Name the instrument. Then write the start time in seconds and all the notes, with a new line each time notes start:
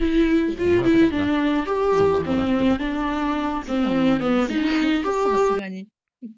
viola
0.00 E4
0.58 F4
0.84 E4
1.11 D4
1.66 G4
2.25 C4
2.79 D4
3.67 C4
4.20 B3
4.48 D#4
5.03 G4